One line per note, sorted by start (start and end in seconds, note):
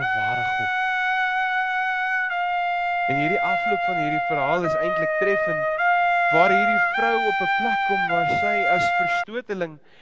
0.00 2.29 F#5
2.29 4.60 F5
4.63 5.77 D#5
5.77 6.93 F5
6.93 8.08 G5
8.08 9.24 F5